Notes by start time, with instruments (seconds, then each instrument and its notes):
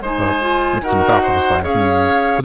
0.00 bassoon G#3, clarinet D#4, oboe C5, flute G#5
0.41 clarinet F4
0.81 bassoon D#4, clarinet F#4, oboe A#4, flute F#5
1.22 oboe C5
1.61 bassoon C#4, clarinet G#4, oboe C#5, flute F5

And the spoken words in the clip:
uh, recimo, trafo postajah. Hmm.